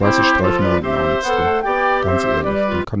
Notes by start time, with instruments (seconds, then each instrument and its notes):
0.00 bassoon C4, clarinet E4, oboe G4, flute C5
0.40 bassoon F3, clarinet F4, oboe A4
0.60 oboe B4, flute D5
0.81 bassoon C4, clarinet G4, oboe C5, flute E5
1.22 bassoon B3, clarinet A4, flute F#5
1.44 bassoon A3
1.61 bassoon B3, clarinet G4, oboe D5, flute G5
2.02 bassoon C4, oboe C5, flute E5
2.42 bassoon G3, oboe B4, flute D5
2.67 clarinet F4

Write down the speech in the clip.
weiße Streifen da unten auch nichts drin. Ganz ehrlich, dann kann